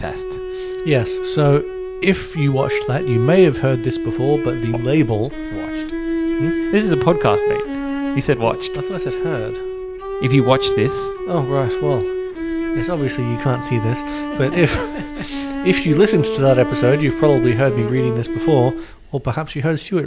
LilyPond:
\new Staff \with { instrumentName = "viola" } { \time 4/4 \tempo 4 = 102 fis'1 | gis'4 fis'4 e'2~ | e'4 dis'4 e'4. fis'8 | gis'4 cis'4 fis'2~ |
fis'4 g'2 fis'4~ | fis'4 e'4 d'2~ | d'2 cis'4 a4 | d'4 e'4 gis8 a8 e'4 | }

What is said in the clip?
test. yes, so if you watched that, you may have heard this before, but the label. Watched. Hmm? This is a podcast, mate. You said watched. I thought I said heard. If you watched this, Oh right, well, yes. Obviously, you can't see this, but if if you listened to that episode, you've probably heard me reading this before, or perhaps you heard Stuart